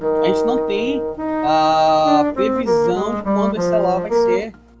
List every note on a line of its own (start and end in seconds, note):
0.00 1.16 D#3
1.16 2.04 D#4
2.04 2.34 D4
2.35 2.65 C4
2.65 2.93 A#3
2.93 3.23 G#3
3.24 3.54 G3
3.55 4.09 F3
4.09 4.38 A#3